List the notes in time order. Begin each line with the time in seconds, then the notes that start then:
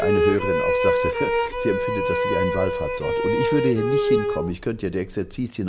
0.00 G#4
0.38 B4
1.12 A#4
1.51 B4
3.00 A#4
3.75 G#4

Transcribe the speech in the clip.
eine Hörerin auch sagte, sie empfindet das wie ein Wallfahrtsort. Und ich würde hier nicht hinkommen. Ich könnte ja die Exerzitien